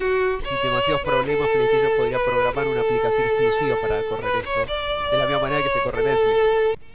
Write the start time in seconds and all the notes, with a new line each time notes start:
0.00 F#4
0.44 C#5
1.04 B4
1.28 A4
2.11 B4
2.54 A4
4.21 B4
4.45 C#5
4.67 D5
5.47 C#5
5.94 A4